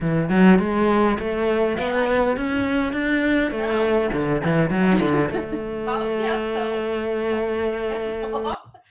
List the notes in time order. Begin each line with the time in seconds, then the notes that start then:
0.01 E3
0.29 F#3
0.59 G#3
1.19 A3
1.78 B3
2.36 C#4
2.92 D4
3.51 A3
4.13 D3
4.44 E3
4.70 F#3
4.99 D3
5.29 A3